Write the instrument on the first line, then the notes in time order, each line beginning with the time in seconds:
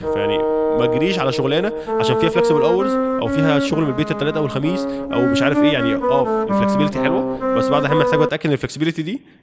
bassoon
0.01 D#3
1.85 A3
2.33 A#3
2.77 C4
3.23 C#4
3.69 G#3
4.60 C#3
5.08 C#4
5.52 D4
5.75 C#4
6.00 B3
6.23 A3
6.47 G3
6.91 C3
7.39 C4
7.87 B3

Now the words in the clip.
فيعني ما تجريش على شغلانة عشان فيها flexible hours أو فيها شغل من البيت الثلاث أو الخميس أو مش عارف إيه. يعني آه ال flexibility حلوة بس بعد اهم محتاج بقى تتاكد ان ال flexibility دي.